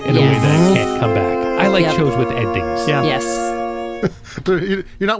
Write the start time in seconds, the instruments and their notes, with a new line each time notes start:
0.00 tuba G#3, clarinet C4, flute G#4, violin D#5
0.54 flute F#4
0.98 tuba A3, flute F4, violin C5
2.03 tuba A#3, clarinet A#3, violin C#5